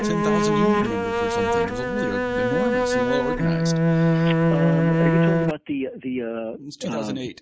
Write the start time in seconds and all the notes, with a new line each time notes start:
0.00 G#3
0.85 A#3
1.68 B3
3.38 E3